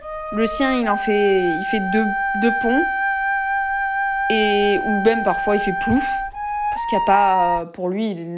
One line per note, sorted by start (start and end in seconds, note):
0.00 0.81 D#5
0.81 6.31 G5
6.33 6.75 G#5
6.75 7.59 A#5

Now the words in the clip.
le sien, il en fait, il fait deux, ponts. Et, ou même parfois il fait plouf. Parce qu'il n'y a pas, pour lui,